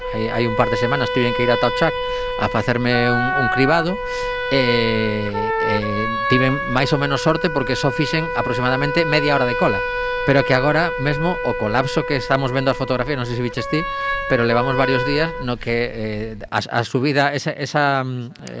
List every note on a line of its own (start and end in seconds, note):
0.00 2.89 B4
2.89 3.86 F#4
3.86 5.31 B4
5.32 5.81 A4
5.81 6.77 C#5
6.79 13.56 B4
13.56 14.48 C#5
14.48 15.45 B4